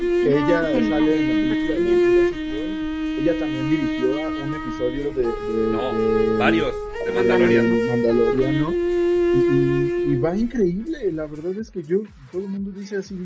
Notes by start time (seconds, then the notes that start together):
0.00 F4
0.33 D4
0.61 D#4
1.75 F4
2.32 D#4
5.23 G#4
6.94 A#4
8.09 G#4
8.39 D#4
8.67 F4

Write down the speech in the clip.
que ella sale en la película de. Jurassic World. Ella también dirigió a un episodio de, de- No, de- varios de. Mandaloriano. Y, y, y va increíble, la verdad es que yo, todo el mundo dice así,